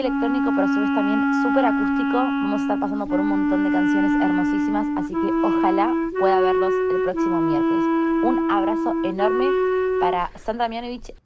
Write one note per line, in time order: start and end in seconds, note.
0.00 3.05 C#4
3.06 5.09 D4
5.10 6.12 E4
6.12 7.12 F#4
7.12 9.15 E4
9.15 10.17 F#4